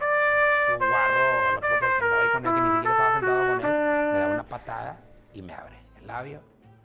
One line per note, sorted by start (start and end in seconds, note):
0.00 0.79 D5
0.79 1.61 C5
1.62 1.81 D5
1.81 2.01 C5
2.01 2.41 A#4
2.45 2.84 E4
2.84 3.21 A4
3.21 3.62 F#4
3.63 4.44 D4